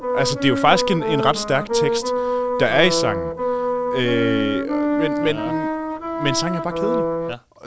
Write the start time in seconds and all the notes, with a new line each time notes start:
0.00 B3
0.34 C#4
0.67 B3
0.98 A3
1.33 G#3
1.68 A#3
2.01 B3
2.68 E3
3.36 B3
4.02 C#4
4.66 D4
5.35 D#4
6.00 E4
6.67 E3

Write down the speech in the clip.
Altså, det er jo faktisk en, en ret stærk tekst, der er i sangen. Øh, men, men, Ja. men sangen er bare kedelig. Ja.